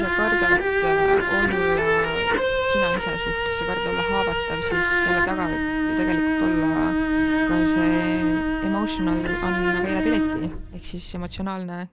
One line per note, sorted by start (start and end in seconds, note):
0.00 0.59 F4
0.59 1.18 G4
1.20 1.49 F4
1.51 1.78 G4
1.78 2.04 A4
2.04 2.33 A#4
2.37 2.96 C5
2.97 4.71 A#4
4.71 5.28 F4
5.28 9.25 D#4
9.26 9.85 F4
9.86 10.45 D#4